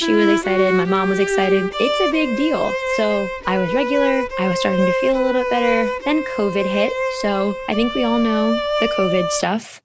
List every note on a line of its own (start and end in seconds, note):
0.00 0.43 E4
0.43 0.85 F#4
0.85 1.71 G4
1.72 2.12 D5
2.12 3.41 C5
3.43 4.29 B4
4.29 5.14 C5
5.14 5.99 B4
6.01 7.71 C5
7.71 9.42 D5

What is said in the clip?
She was excited. My mom was excited. It's a big deal. So i was regular. I was starting to feel a little bit better. Then covid hit. So i think we all know the covid stuff.